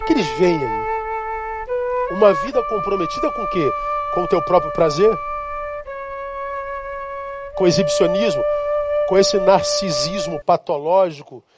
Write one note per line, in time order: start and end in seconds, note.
0.00 1.66 A4
1.67 2.06 B4
2.06 2.48 C#5
2.51 5.84 D5
5.85 7.51 C#5
7.51 10.42 D5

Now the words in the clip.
que eles veem aí? Uma vida comprometida com o quê? Com o teu próprio prazer? Com exibicionismo? Com esse narcisismo patológico